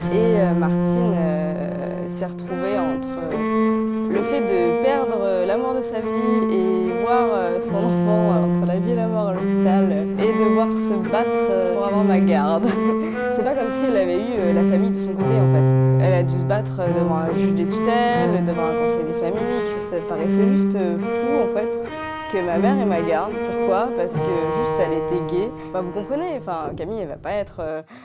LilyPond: \new Staff \with { instrumentName = "double bass" } { \time 4/4 \tempo 4 = 72 f2. c'4 | a4 ais2~ ais16 a8.~ | a16 ais4 f2 g8.~ | g16 a4 ais4 g4 a8 b16~ |
b16 c'4 g4 c4.~ c16~ | c16 f8 g8 a8 f8 ais4 gis8.~ | gis16 g4 ais4 dis'8. g8 gis8 | ais4 dis2. | }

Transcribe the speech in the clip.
Et euh, Martine euh, s'est retrouvée entre euh, le fait de perdre l'amour de sa vie et voir son enfant entre la vie et la mort à l'hôpital et devoir se battre pour avoir ma garde. C'est pas comme si elle avait eu la famille de son côté en fait. Elle a dû se battre devant un juge des tutelles, devant un conseil des familles. Ça paraissait juste fou en fait que ma mère est ma garde. Pourquoi? Parce que juste elle était gay. Vous comprenez, enfin Camille elle va pas être, euh,